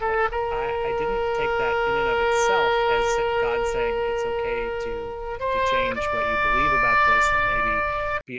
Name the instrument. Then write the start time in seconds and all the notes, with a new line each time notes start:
oboe
0.00 A4
0.31 A#4
5.39 C5
5.95 D5